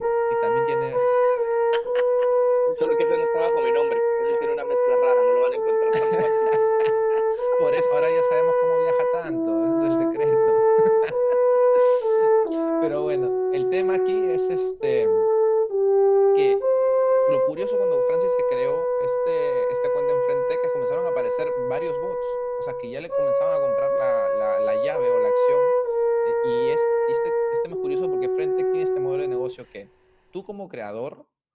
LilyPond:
\new Staff \with { instrumentName = "horn" } { \time 4/4 \tempo 4 = 65 ais'4 b'8 ais'8 b'4 ais'4~ | ais'4 b'4 a'2 | b'2 e'4 a'4 | b'4 a'8 e'8 fis'2 |
a'4 g'4 c''4 b'4~ | b'1~ | b'4 cis''2 b'4 | ais'2 fis'2 | }